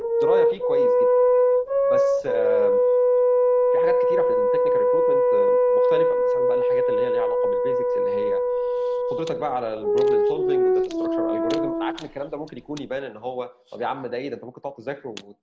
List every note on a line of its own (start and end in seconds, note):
0.00 0.55 A#4
0.59 1.66 B4
1.66 2.21 C#5
2.25 9.81 B4
9.81 10.35 G#4
10.35 10.88 F#4
10.88 11.98 E4